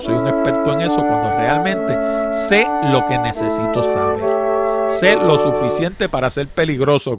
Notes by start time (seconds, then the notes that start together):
0.00 C#4 E4 A4 E5
0.81 D4 F#5
1.66 A3 C#4 E5
2.49 D4 F#5
3.34 A3 E4 E5
3.74 F#4 D5
4.17 G4 C#5 E5
4.98 D3 F#4 A4 D5